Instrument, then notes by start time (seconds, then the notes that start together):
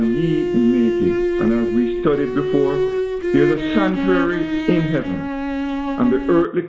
viola
0.00 F4
2.13 F#4
3.21 F4
3.56 D#4
3.93 C#4
4.29 D#4
5.02 C#4